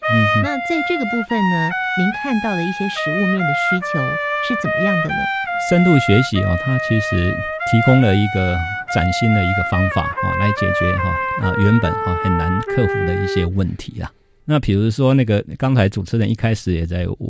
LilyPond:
\new Staff \with { instrumentName = "trumpet" } { \time 4/4 \tempo 4 = 142 dis''4 f''2 ais''4 | fis''4 gis''2 dis''4 | f''4 d''2 dis''4 | g''4 f''2 dis''4~ |
dis''2 f''4 fis''4~ | fis''4 f''2 dis''8 cis''8 | c''4 d''4 c''4 ais'4 | a'2 g'2 | }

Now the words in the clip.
嗯，那在这个部分呢，您看到的一些实物面的需求是怎么样的呢？深度学习哦，它其实提供了一个崭新的一个方法哈，来解决哈呃原本哈很难克服的一些问题啊。那比如说那个刚才主持人一开始也在